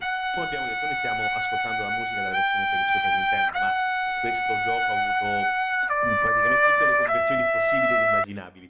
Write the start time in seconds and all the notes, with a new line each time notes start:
0.01 F#5
2.33 G5
3.53 F#5
5.89 D5
7.07 E5